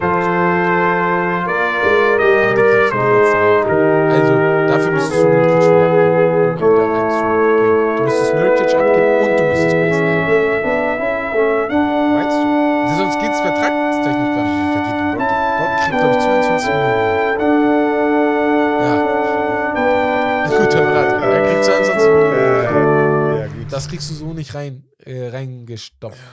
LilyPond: <<
  \new Staff \with { instrumentName = "trumpet" } { \time 4/4 \tempo 4 = 82 c''2 d''4 dis''8 d''8 | c''4 ais'2 gis'4~ | gis'4 cis''2 b'4 | e''1 |
fis''1~ | fis''8. a''4 g''2 fis''16~ | fis''2. g''4 | fis''4 e''2 d''4 | }
  \new Staff \with { instrumentName = "horn" } { \time 4/4 a'2 ais'2 | gis'4 g'2 gis'4~ | gis'4 e'2.~ | e'4 gis'4 a'2~ |
a'1~ | a'4.~ a'16 b'4 a'4~ a'16~ | a'2. b'4 | fis'4 b'4 a'8 g'8 fis'4 | }
  \new Staff \with { instrumentName = "trombone" } { \time 4/4 f'2. g'8 ais'8 | dis'2~ dis'8. cis'16 b4~ | b4 a2 b4~ | b4. cis'4 d'8 e'8 cis'8 |
d'1~ | d'8. e'4 d'4 e'4 d'16~ | d'1~ | d'2 cis'4 a4 | }
  \new Staff \with { instrumentName = "tuba" } { \time 4/4 f2 ais8 gis8 g4 | gis4 dis2 e4~ | e4 a2. | gis4 e4 a8 b8 cis'8 a8 |
d'1~ | d'8. cis'4 b4 cis'4 d'16~ | d'2 cis'4 b4 | a4 g4 a4 d4 | }
>>